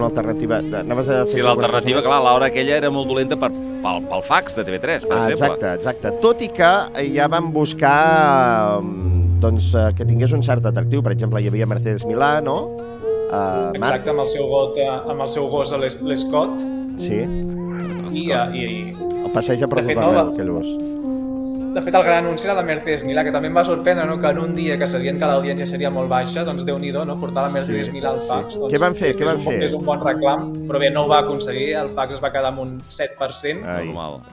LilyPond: \new Staff \with { instrumentName = "tuba" } { \time 4/4 \tempo 4 = 60 dis4 gis4 ais4 c'4 | cis'4 a4 ais4 dis4 | f4 f,4 ais,2 | ais4 a8 g8 a4 ais4 |
c'4 f2 f'4 | d'4 c'4 ais4 c'4 | f1 | ais8 gis8 g8 f8 dis4 gis4 | }